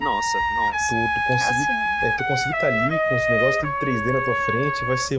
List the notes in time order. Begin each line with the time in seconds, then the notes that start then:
0.00 A#5
0.72 G#5
2.18 F#5
2.52 E5
2.90 D#5
3.64 C#5